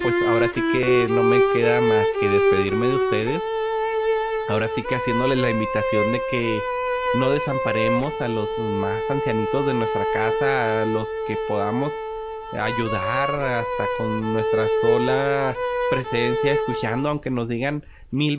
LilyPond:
\new Staff \with { instrumentName = "violin" } { \time 4/4 \tempo 4 = 112 f'4 e'8 fis'8 g'4 a'4 | g'4 fis'4 a'2~ | a'4 b'4 c''2 | b'2 c''4 a'4~ |
a'1~ | a'2.~ a'8 b'8 | cis''4 b'4. a'4.~ | a'4 b'4 a'2 | }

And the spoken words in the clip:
pues ahora sí que no me queda más que despedirme de ustedes. Ahora sí que haciéndoles la invitación de que no desamparemos a los más ancianitos de nuestra casa, a los que podamos ayudar hasta con nuestra sola presencia, escuchando, aunque nos digan mil